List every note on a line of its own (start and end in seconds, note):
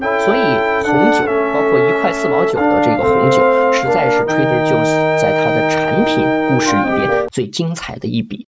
0.00 0.84 C#4
0.00 0.85 E4
0.00 2.96 A4
0.00 0.83 G5
0.83 1.27 D4
0.83 1.25 D4
0.83 1.26 F#5
1.25 2.56 A3
1.25 2.53 C#4
1.25 2.55 E5
2.55 2.99 D4
2.55 3.00 D4
2.55 4.27 F5
2.96 3.84 A3
2.96 3.85 C4
2.96 3.82 C5
3.85 4.26 A#3
3.85 4.26 D4
3.85 6.82 A#4
4.26 5.97 D#3
4.26 6.62 D#4
4.26 7.27 G5
6.02 6.66 D#4
6.65 6.82 D4
6.65 6.87 F4
6.82 7.04 C4
6.82 7.03 D#5
6.89 7.28 G4
7.07 7.28 A#3
7.07 7.28 D5